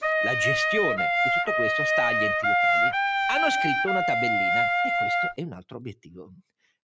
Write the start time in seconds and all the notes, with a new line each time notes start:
0.01 D#5
0.97 F5
1.46 D#5
2.42 F5
2.92 G5
3.86 F5